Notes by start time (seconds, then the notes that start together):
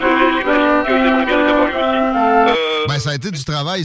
0.00 C4 E4 G4 C5
0.42 B3 D4 D5
0.83 C4 E5
1.24 B3 D4 D5
1.71 C4 E5
2.12 A3 A4 F5